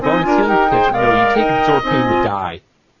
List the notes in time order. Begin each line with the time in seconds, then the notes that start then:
0.00 C4 D#4 D#5 G#5
0.22 D4 F4 A#4
0.45 D#4 G4 G5
0.68 G#4 C5
0.89 G#3 A#4 D5 F5
1.34 D#4 D#5 G5
1.82 C4 D#4 G#5
2.05 F4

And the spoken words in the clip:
bonus healing potential. No, you take absorb pain to die.